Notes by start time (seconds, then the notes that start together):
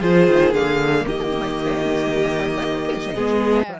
0.00 F3 F4 G#4 C5
0.27 D#3
0.52 D3 A#3 F5
1.06 D#3 G4 D#5
3.14 G#3 B3 G#4